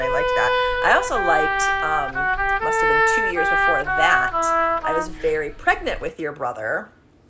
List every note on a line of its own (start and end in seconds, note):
0.00 1.11 B4
1.14 2.12 G4
2.14 2.36 F#4
2.36 2.60 G4
2.60 3.33 A4
3.34 3.84 G4
3.85 4.31 F#4
4.31 4.81 E4
4.82 5.06 D#4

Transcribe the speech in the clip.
I liked that. I also liked, um, must have been two years before that, I was very pregnant with your brother,